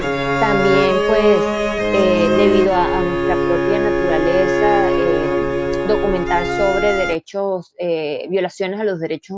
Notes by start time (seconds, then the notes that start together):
0.00 C#3 G#4 C#5 F5
0.88 G#3 D#5
1.78 G#2 C5
2.23 F#4
2.68 C#3 F4 G#4 C#5
6.25 F5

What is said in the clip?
También pues eh, debido a, nuestra propia naturaleza, em, documentar sobre derechos, eh, violaciones a los derechos